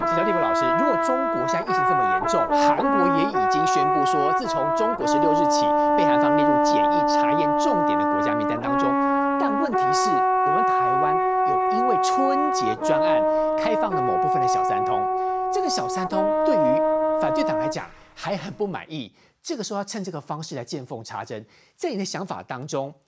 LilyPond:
\new Staff \with { instrumentName = "trombone" } { \time 4/4 \tempo 4 = 108 e'2. fis'4 | e'8 d'8 cis'4 fis'2 | e'4 d'2.~ | d'2.~ d'8 cis'8~ |
cis'4. fis'2~ fis'8~ | fis'2. dis'4~ | dis'4 fis'2.~ | fis'4 dis'2. | }